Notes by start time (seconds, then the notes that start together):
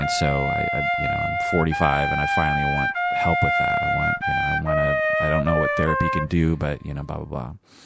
0.00 F5
1.70 G5
2.94 F5
4.21 G5
4.65 D#5
5.45 D5
5.86 C5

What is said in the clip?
And so I, I, you know, I'm 45 and I finally want help with that. I want, you know, I want to, I don't know what therapy can do, but, you know, blah, blah, blah.